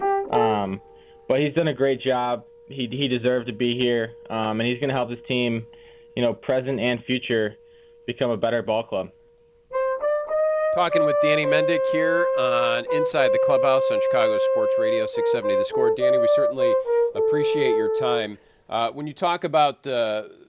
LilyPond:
\new Staff \with { instrumentName = "horn" } { \time 4/4 \tempo 4 = 105 g'8 a'8 ais'2.~ | ais'1~ | ais'1~ | ais'1~ |
ais'4 c''8 d''8 dis''4 d''4 | c''2~ c''8 b'8 c''4~ | c''2~ c''8 ais'8 c''8 a'8 | d''4 c''8 ais'8 a'2 | }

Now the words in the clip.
Um, but he's done a great job. He he deserved to be here, um, and he's going to help his team you know, present and future, become a better ball club. Talking with Danny Mendick here on Inside the Clubhouse on Chicago Sports Radio 670 The Score. Danny, we certainly appreciate your time. Uh, when you talk about uh,